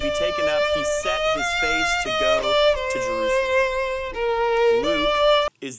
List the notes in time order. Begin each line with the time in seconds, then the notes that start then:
0.00 D5
1.03 D#5
1.37 F5
2.05 D#5
2.43 D5
2.75 C5
4.14 A#4
4.83 D5